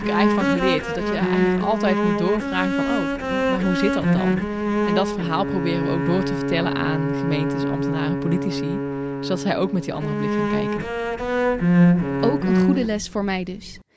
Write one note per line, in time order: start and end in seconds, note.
0.02 0.40 G#3
0.40 0.58 C#4
0.58 0.78 C4
0.80 0.99 A#3
0.99 1.19 G#3
1.21 1.59 F#3
1.59 2.39 G#3
2.39 3.19 C#4
3.20 3.60 C4
3.62 4.02 C#4
4.03 4.17 F3
4.17 4.37 F#3
4.39 5.19 G#3
5.22 10.01 C#3
10.01 10.81 G#3
10.81 11.18 A#3
11.18 11.58 B3
11.60 12.00 F3
12.01 12.41 C#3
12.41 12.81 F#3